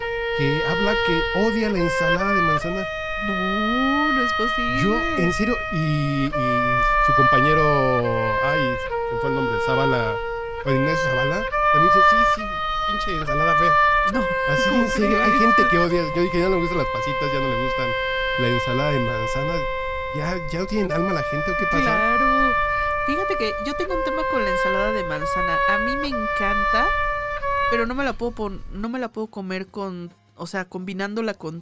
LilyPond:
\new Staff \with { instrumentName = "oboe" } { \time 4/4 \tempo 4 = 69 ais'2 c''8 d''8 dis''4~ | dis''2.~ dis''16 d''8.~ | d''4~ d''16 c''4 ais'4.~ ais'16~ | ais'16 c''4 d''4 dis''4 d''8.~ |
d''16 c''4 d''4 c''4.~ c''16~ | c''1 | d''2.~ d''8 c''8~ | c''4 cis''4 d''4. cis''8 | }